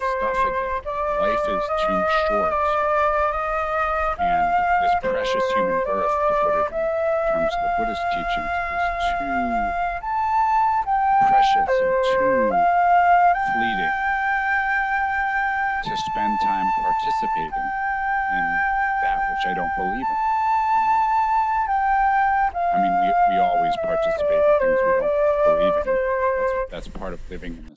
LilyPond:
\new Staff \with { instrumentName = "flute" } { \time 4/4 \tempo 4 = 72 c''4 d''4 dis''4 d''4 | dis''4 f''4 c''4 d''4 | e''4 f''2. | a''4 g''4 c''4 f''4 |
g''2. a''4~ | a''4 g''2. | a''2 g''4 f''4~ | f''8 e''8 d''8 c''8 d''4 c''4 | }